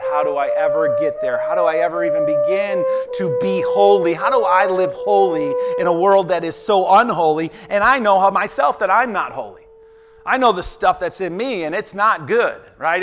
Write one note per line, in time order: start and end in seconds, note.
0.00 0.38 C5
0.39 1.15 D5
1.15 1.91 D#5
1.93 2.68 D5
2.68 3.06 C5
3.07 4.18 B4
4.18 4.94 C#5
4.94 6.08 B4
6.08 12.53 A4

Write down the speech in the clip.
How do I ever get there? How do I ever even begin to be holy? How do I live holy in a world that is so unholy? And I know myself that I'm not holy. I know the stuff that's in me, and it's not good, right?